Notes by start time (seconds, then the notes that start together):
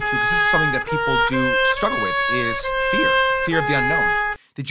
0.00 G#4
0.87 A#4
1.32 C5
1.75 C#5
2.63 C5
3.51 G#4